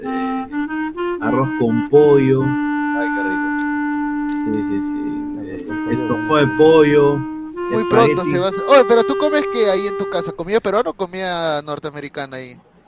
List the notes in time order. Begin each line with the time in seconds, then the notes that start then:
0.00 C4
0.48 D4
0.66 D#4
0.94 F4
1.18 D4
1.40 D#4
1.64 D4
1.90 D#4
2.35 D4
5.65 D#4
7.53 F4
8.48 G4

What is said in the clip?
Eh, arroz con pollo, Ay, qué rico. sí, sí, sí, eh, pollo, estofado bueno, de pollo, Muy pronto se va a hacer. Oye, pero tú comes que ahí en tu casa, ¿comida peruana o comida norteamericana ahí?